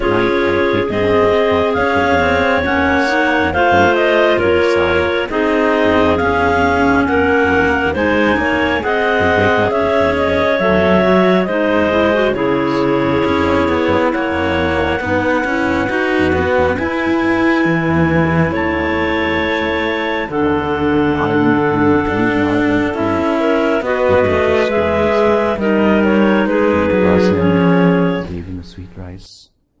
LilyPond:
<<
  \new Staff \with { instrumentName = "clarinet" } { \time 4/4 \tempo 4 = 68 cis''4 dis''4 f''4 fis''4 | f''8 dis''8 cis''4 dis''4 f''4 | fis''4 gis''4 fis''4 e''8 dis''8 | e''4 dis''4 cis''2 |
fis''2. gis''4~ | gis''4 a''2 fis''4~ | fis''2 e''4 dis''4 | e''4 dis''8 cis''8 b'4 cis''4 | }
  \new Staff \with { instrumentName = "clarinet" } { \time 4/4 gis'2 cis''2 | c''4 ais'4 gis'2 | ais'4 c''8 cis''8 dis''4 cis''4~ | cis''4 c''4 gis'2 |
cis''4 b'2.~ | b'4 cis''2 a'4~ | a'2~ a'8 ais'8 b'4~ | b'4 ais'4 gis'2 | }
  \new Staff \with { instrumentName = "clarinet" } { \time 4/4 f'4 gis'2 cis'8 dis'8 | f'2 dis'4 cis'4~ | cis'4 dis'4 gis'2 | a'8 fis'8 dis'8 e'16 fis'16 e'2~ |
e'4 dis'8 e'8 fis'4 e'4~ | e'2. d'4~ | d'2 e'4 fis'4 | gis'4 dis'2 cis'4 | }
  \new Staff \with { instrumentName = "cello" } { \time 4/4 cis'4 c'4 cis'8 c'8 ais4 | a4 ais4 c'4 cis'4 | ais4 gis8 ais8 c'4 cis'4 | fis4 gis4 cis4 cis'8 b8 |
ais4 b8 cis'8 dis'8 b8 e'4 | e4 a2 d4~ | d4 d'4 cis'4 b8 a8 | gis4 g4 gis8 fis8 f4 | }
>>